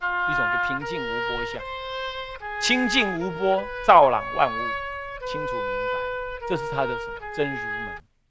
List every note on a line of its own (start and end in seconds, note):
0.00 0.80 F4
0.80 1.58 A#4
1.58 2.38 C5
2.40 3.19 G#4
3.19 3.56 A#4
3.56 3.96 B4
4.01 5.20 C#5
5.20 6.40 B4
6.40 7.20 A#4
7.20 8.00 G#4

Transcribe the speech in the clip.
一种就平静无波相。清净无波，照朗万物，清楚明白，这是他的什么真如门。